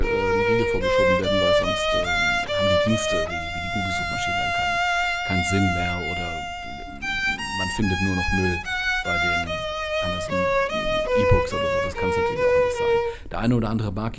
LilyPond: \new Staff \with { instrumentName = "violin" } { \time 4/4 \tempo 4 = 146 ais'2 c''4 d''4 | dis''4 f''4 d''4 dis''4 | f''1~ | f''1~ |
f''4 g''4 ais''4 gis''4~ | gis''4 fis''4 f''4 dis''4~ | dis''4 cis''4 dis''4 b'4 | cis''4 ais'4 b'4 ais'4 | }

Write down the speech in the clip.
äh, ein Riegel vorgeschoben werden, weil sonst äh, haben die Dienste wie, wie die Google-Suchmaschinen dann keinen keinen Sinn mehr oder man findet nur noch Müll bei den Amazon mm, E-Books oder so. Das kann es natürlich auch nicht sein. Der eine oder andere mag